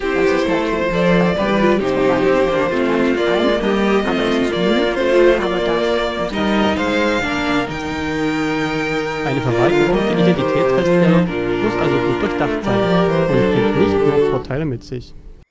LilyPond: <<
  \new Staff \with { instrumentName = "violin" } { \time 4/4 \tempo 4 = 133 c''2 d''2 | c''2. d''4 | dis''2 d''4 c''4 | d''2 dis''4 f''4~ |
f''4 g''2.~ | g''4 d''8 f''8 dis''8 d''8 c''4~ | c''4 ais'2. | d''4 c''4 ais'4 a'4 | }
  \new Staff \with { instrumentName = "violin" } { \time 4/4 g'4 a'8 c''4. b'4 | g'2 f'2 | g'4 f'2.~ | f'2 ais'4 c''4 |
ais'1~ | ais'1 | a'4 f'2. | ais'4. a'4 g'4 fis'8 | }
  \new Staff \with { instrumentName = "viola" } { \time 4/4 e'2 a'4 g'8 f'8 | dis'4. d'8 c'4 ais4~ | ais4 c'4 ais4 f4 | ais2 dis'2 |
d'4 dis'2.~ | dis'4 f'4 ais4 g'4 | f'8 dis'8 d'2. | g'4. d'2~ d'8 | }
  \new Staff \with { instrumentName = "cello" } { \time 4/4 c'8 b8 a4 f4 g4 | c4 c'8 ais8 a4 ais8 gis8 | g4 a4 ais4 a4 | ais2 g4 gis4 |
ais4 dis2.~ | dis4 ais8 d8 g8 f8 dis8 c8 | f4 ais,2 ais8 a8 | g8 f8 e8 fis8 g8 g,8 d4 | }
>>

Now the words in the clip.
Das ist natürlich bei einer Identitätsverweigerung nicht ganz so einfach, aber es ist möglich, aber das muss halt vorbereitet werden gemeinsam. Eine Verweigerung der Identitätsfeststellung muss also gut durchdacht sein und bringt nicht nur Vorteile mit sich.